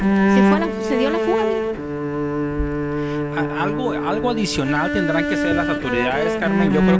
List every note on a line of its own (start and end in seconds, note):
0.00 0.57 G3
0.57 1.73 A3
1.76 4.64 D3
4.64 5.81 D4
5.83 6.12 B3
6.12 6.41 A3
6.44 6.71 G3
6.71 6.99 F#3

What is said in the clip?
se fue a la, se dio la fuga, Miguel. Algo, algo adicional tendrán que ser las autoridades, Carmen. Yo creo